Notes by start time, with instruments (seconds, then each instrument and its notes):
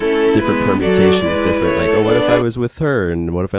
0.00 cello A3, viola C#4, violin E4 A4
0.39 cello G#3, viola B3, violin B4
0.79 cello F#3, viola F#4, violin A4 D5
1.20 cello G#3, viola E4, violin B4
1.62 cello A3, violin C#5
1.84 violin A4
2.02 cello B3, viola D4, violin D5
2.25 violin G#4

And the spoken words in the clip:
different permutations, different like oh, what if I was with her, and what if I